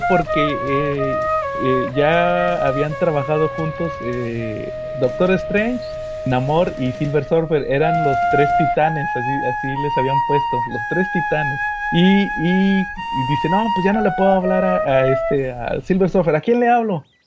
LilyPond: \new Staff \with { instrumentName = "flute" } { \time 4/4 \tempo 4 = 125 f''8 dis''8 cis''4 dis''4 cis''4 | dis''2 cis''2~ | cis''4 dis''2.~ | dis''1~ |
dis''16 f''2 gis''4.~ gis''16~ | gis''16 ais''2 gis''4.~ gis''16~ | gis''2. ais''4~ | ais''4 fis''4 dis''4 e''4 | }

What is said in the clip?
porque eh, eh, ya habían trabajado juntos eh, Doctor Strange Namor y Silver Surfer eran los tres titanes, así, así les habían puesto, los tres titanes. Y, y- y dice, no, pues ya no le puedo hablar a, este, a Silver Surfer, ¿a quién le hablo?